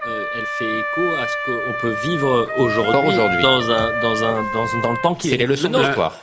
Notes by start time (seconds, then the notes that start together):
0.00 D5
2.47 D#5
2.83 F5
3.59 D5
4.36 C5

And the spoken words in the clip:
euh, elle fait écho à ce qu'on peut vivre aujourd'hui dans, un, dans, un, dans, dans, le temps qui est, les leçons de l'histoire.